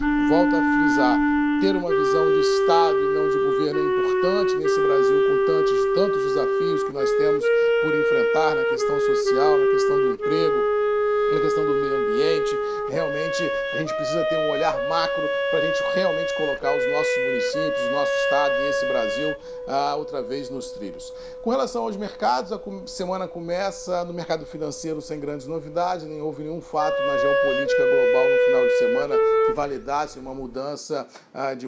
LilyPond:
\new Staff \with { instrumentName = "clarinet" } { \time 4/4 \tempo 4 = 65 d'2 g'2 | fis'4 g'2~ g'8 gis'8 | ais'4. gis'8 g'4 gis'4~ | gis'2 cis''4 dis''4 |
cis''2 b'4 cis''4~ | cis''4 b'2.~ | b'1~ | b'4 cis''4 b'4. a'8 | }